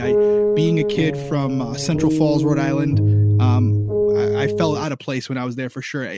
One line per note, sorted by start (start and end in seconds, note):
0.01 0.96 G#3
0.96 1.93 C#3
1.93 2.90 D#3
2.91 3.88 G#2
3.88 4.84 G#3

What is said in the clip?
I, being a kid from uh, Central Falls, Rhode Island, um, I, I, felt out of place when I was there for sure.